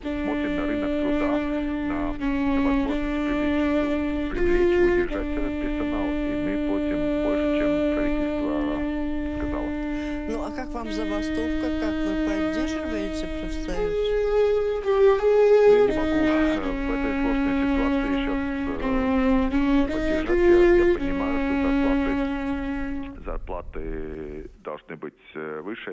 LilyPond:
\new Staff \with { instrumentName = "viola" } { \time 4/4 \tempo 4 = 83 d'2. cis'4 | d'2 f'4 d'4~ | d'1~ | d'2. dis'4~ |
dis'2. gis'4~ | gis'8 g'8 gis'4 dis'4 cis'4~ | cis'2 c'4 cis'8 dis'8 | f'4 cis'2. | }